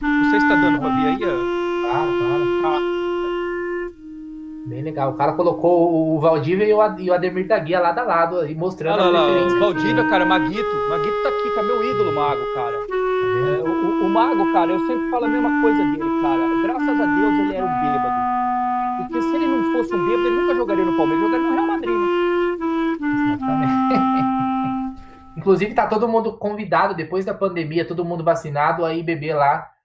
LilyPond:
\new Staff \with { instrumentName = "clarinet" } { \time 4/4 \tempo 4 = 77 d'4 c'8 f'2~ f'8~ | f'4 dis'2.~ | dis'2.~ dis'8 f'8~ | f'8 dis'4 gis'2~ gis'8~ |
gis'8 fis'4 e'2 d'8~ | d'8 e'4 d'4 b4.~ | b8 e'4 f'4 e'4. | f'4 e'8 d'8 c'2 | }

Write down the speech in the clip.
Não sei se tá dando é, para ver aí, ó. Claro, claro. Ah. Bem legal. O cara colocou o Valdívia e o Ademir da Guia lado a lado, aí, mostrando ah, a preferência. Valdívia, né? cara, Maguito. Maguito tá aqui, cara, meu ídolo, Mago, cara. Tá é, o, o, Mago, cara, eu sempre falo a mesma coisa dele, cara. Graças a Deus ele era um bêbado. Porque se ele não fosse um bêbado, ele nunca jogaria no Palmeiras, jogaria no Real Madrid, né? Exatamente. Inclusive, tá todo mundo convidado, depois da pandemia, todo mundo vacinado, aí beber lá